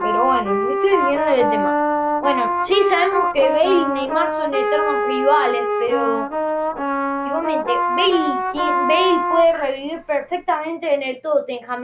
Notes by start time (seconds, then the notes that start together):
0.00 F4
0.45 G4
0.91 F4
1.14 D#4
1.38 D4
2.23 F4
2.71 G4
3.12 F4
3.40 D#4
3.63 C#4
4.08 D#4
4.52 G#4
5.89 C#4
6.31 D#4
6.77 C#4
7.42 D#4
7.66 F4
8.11 F#4
8.57 F4